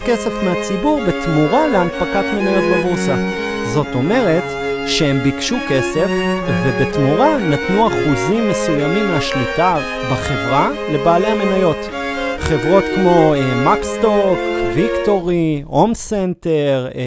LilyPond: <<
  \new Staff \with { instrumentName = "violin" } { \time 4/4 \tempo 4 = 126 dis''2 f''2 | fis''4 gis''4 fis''2 | f''2.~ f''8 gis''8~ | gis''8 ais''4 gis''4 dis''4 fis''8~ |
fis''8 f''4 dis''4 f''4 g''8~ | g''8 gis''8 g''8 f''4 dis''4.~ | dis''4 f''4 fis''2 | f''4 dis''4 f''4 cis''4 | }
  \new Staff \with { instrumentName = "violin" } { \time 4/4 c''2 cis''2~ | cis''4 b'4 ais'2 | gis'2.~ gis'8 cis''8~ | cis''2~ cis''8 c''4 ais'8~ |
ais'8 gis'8 ais'8 c''4 cis''4.~ | cis''8 dis''4. cis''8 c''4.~ | c''4 cis''8 c''8 ais'4. c''8 | cis''4 c''2 ais'4 | }
  \new Staff \with { instrumentName = "viola" } { \time 4/4 gis'1 | cis'4 f'4 cis'2~ | cis'2.~ cis'8 dis'8 | f'8 fis'4 gis'2 cis'8 |
dis'8 f'8 fis'8 gis'2 ais'8~ | ais'8 gis'2.~ gis'8~ | gis'2 fis'8 f'8 fis'4 | gis'2 f'2 | }
  \new Staff \with { instrumentName = "cello" } { \time 4/4 gis2 cis'4 b4 | ais4 gis4 fis4 gis4 | cis2~ cis8 cis'4.~ | cis'8 fis4 f8 fis8 gis4 ais8 |
c'8 cis'4 gis4 cis'4 c'8 | ais8 c'4 cis'4 gis4.~ | gis4 cis'4 dis'2 | cis'4 gis4 a4 ais4 | }
>>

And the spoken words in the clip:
כסף מהציבור בתמורה להנפקת מניות בבורסה. זאת אומרת שהם ביקשו כסף, ובתמורה נתנו אחוזים מסוימים מהשליטה בחברה לבעלי המניות. חברות כמו מקס סטוק, ויקטורי, הום סנטר,